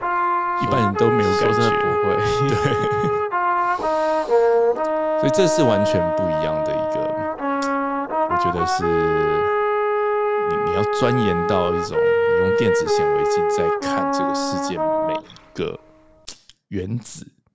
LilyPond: \new Staff \with { instrumentName = "trombone" } { \time 4/4 \tempo 4 = 126 f'2 gis'2~ | gis'2. f'4 | dis'4 ais4 dis'2~ | dis'2.~ dis'8 cis'8~ |
cis'4 dis'8 f'8 fis'8 gis'4.~ | gis'1~ | gis'4 ais'2 gis'4~ | gis'4 cis'2 dis'4 | }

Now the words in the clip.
一般人都没有感觉，不会，对。所以这是完全不一样的一个，我觉得是你你要钻研到一种，你用电子显微镜在看这个世界每一个原子